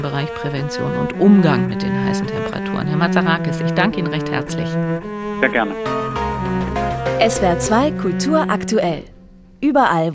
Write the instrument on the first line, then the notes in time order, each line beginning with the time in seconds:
cello
0.00 A#3
0.59 B3
1.13 F#3
1.70 G3
2.24 A3
2.54 G3
2.82 F#3
3.36 E3
3.91 D3
4.48 E3
5.02 G#3
5.56 A3
6.11 G#3
6.39 F#3
6.68 G#3
6.93 A#3
7.22 B3
7.81 F#3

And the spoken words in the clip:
Bereich Prävention und Umgang mit den heißen Temperaturen. Herr Mazarakis, ich danke Ihnen recht herzlich. Sehr gerne. SWR 2 Kultur aktuell. Überall,